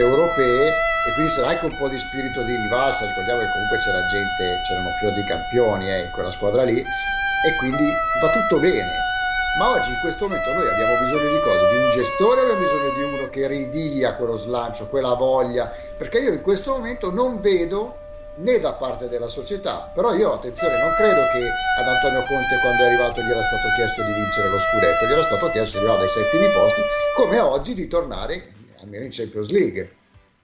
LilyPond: \new Staff \with { instrumentName = "violin" } { \time 4/4 \tempo 4 = 70 e''2 fis''2~ | fis''1 | g''4 e''4 fis''2 | e''4 d''4 cis''4. d''8~ |
d''1~ | d''1 | e''4 fis''4 g''4 fis''4 | e''2 d''2 | }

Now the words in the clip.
europee e quindi sarà anche un po' di spirito di rivalsa, ricordiamo che comunque c'era gente, c'erano fior di campioni eh, in quella squadra lì e quindi va tutto bene. Ma oggi in questo momento noi abbiamo bisogno di cosa? Di un gestore, abbiamo bisogno di uno che ridia quello slancio, quella voglia, perché io in questo momento non vedo né da parte della società, però io attenzione, non credo che ad Antonio Conte quando è arrivato gli era stato chiesto di vincere lo scudetto, gli era stato chiesto di arrivare ai settimi posti, come oggi di tornare almeno in Champions League.